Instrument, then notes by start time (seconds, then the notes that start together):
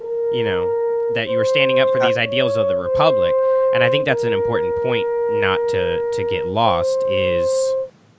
horn
0.00 A#4
1.25 C5
2.22 C#5
2.82 C5
4.07 A#4
6.63 C5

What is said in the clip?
you know, that you were standing up for these ideals of the Republic, and I think that's an important point not to to get lost. Is